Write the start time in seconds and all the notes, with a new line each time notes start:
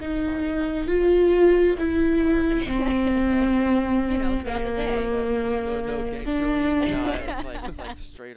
0.00 D#4
0.87 F4
1.78 E4
2.66 C4
4.45 A#3
6.25 D4